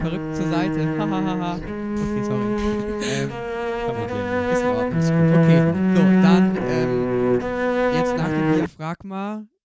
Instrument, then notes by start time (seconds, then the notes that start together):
cello
0.00 D#3
1.67 G#3
3.29 A#3
4.09 B3
4.92 E3
5.73 F#3
6.59 B2
7.40 B3
8.20 D#3